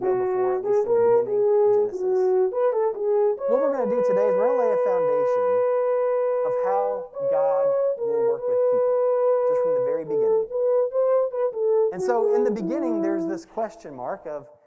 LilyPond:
\new Staff \with { instrumentName = "horn" } { \time 4/4 \tempo 4 = 143 fis'4. gis'8 ais'4 gis'4~ | gis'8 fis'4. b'8 a'8 gis'4 | cis''4 b'2.~ | b'1~ |
b'4 cis''2 ais'4 | b'1 | a'4 b'4 c''4 b'8 a'8~ | a'8 fis'8 gis'4 e'2 | }